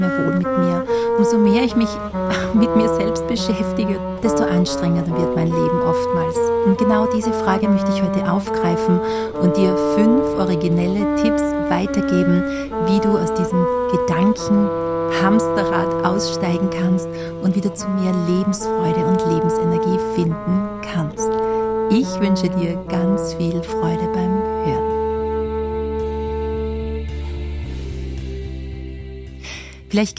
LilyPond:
\new Staff \with { instrumentName = "bassoon" } { \time 4/4 \tempo 4 = 71 cis'8 c'8 ais4 gis8 fis8 e4 | fis4 d8 cis8 b,8 b4 ais8 | b8 a8 g4 a4 d4~ | d4 d'4 cis'4 a4 |
b4 e2.~ | e4 gis4 a2 | gis4 a4 fis4 e4 | a1 | }